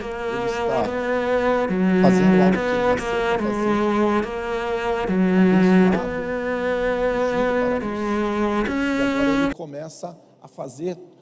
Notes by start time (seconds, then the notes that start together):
0.00 A#3
0.85 B3
1.68 F#3
2.55 B3
2.98 A#3
3.39 G#3
4.23 A#3
5.08 F#3
5.95 B3
7.81 G#3
8.67 C#4